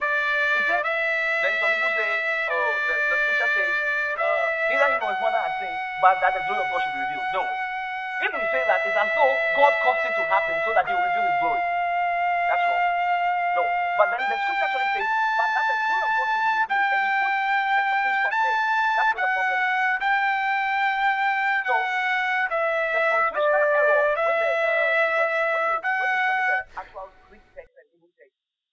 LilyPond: \new Staff \with { instrumentName = "trumpet" } { \time 4/4 \tempo 4 = 72 d''4 e''2 d''4~ | d''4 e''4 fis''2~ | fis''2 e''2~ | e''4 f''2.~ |
f''4 g''4 a''2 | g''2 a''4 fis''4 | g''2 fis''4 e''4 | d''4 e''2 fis''4 | }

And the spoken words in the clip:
He said, Then some people say, Oh, the, the scripture says, uh, Neither him nor his mother has sinned, but that the glory of God should be revealed. No. If we say that, it's as though God caused it to happen so that he will reveal his glory. That's wrong. No. But then the scripture actually says, But that the glory of God should be revealed. And he put a full stop there. That's what the problem is. So the punctuational error when the uh, because when you when you study the actual Greek text and Hebrew text,